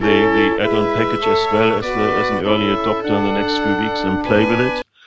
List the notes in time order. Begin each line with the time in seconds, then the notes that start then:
0.00 A3 C#4 E4 A4
0.60 G#3 E4 B4 E5
1.20 A3 A4 C#5
1.81 B3 F#4 B4 D5
2.42 C#4 E4 A4 E5
3.02 D4 F#5
4.24 B3 B4 G#5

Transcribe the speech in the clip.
the the add-on package as well as the as an early adopter in the next few weeks and play with it.